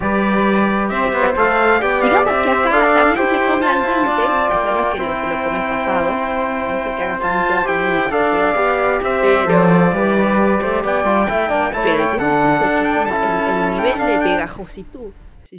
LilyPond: <<
  \new Staff \with { instrumentName = "trumpet" } { \time 4/4 \tempo 4 = 133 d''2 e''4 f''4 | g''8 f''8 e''4 f''4 g''4 | a''2 g''2~ | g''1 |
a''4 g''4 f''2 | e''4 d''2. | g''2 a''8 g''8 fis''4~ | fis''8 g''8 a''4. g''8 f''8 g''8 | }
  \new Staff \with { instrumentName = "flute" } { \time 4/4 b'2 c''2 | d''4. c''8 d''4 c''4~ | c''4 d''2 c''4~ | c''1~ |
c''2 d''2 | c''2 b'4. c''8 | d''4 e''8 d''8 cis''4 a'4~ | a'1 | }
  \new Staff \with { instrumentName = "trombone" } { \time 4/4 g'2. a'4 | g'2 a'4 g'4 | f'2. e'4~ | e'1 |
f'4 g'4 a'4 g'4~ | g'4 a'4 g'2~ | g'8 f'8 e'8 d'8 e'4 d'4~ | d'4 e'2 d'4 | }
  \new Staff \with { instrumentName = "cello" } { \time 4/4 g2 c'8 b8 a4 | b4 c'4 d'4 e'4 | f'8 e'8 d'8 c'8 ais4 c'4~ | c'1 |
f'4 e'4 d'4 b4 | c'4 f4 g4. a8 | b8 g8 a8 ais8 a4 d4 | d'4 cis'2 d'4 | }
>>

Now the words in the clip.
Entonces, Exacto. Sí. Digamos que acá también se come al dente, o sea, no es que lo, lo comes pasado, a no ser que hagas algún plato muy en particular, pero... Pero el tema es eso, es que es como el, el nivel de pegajositud, si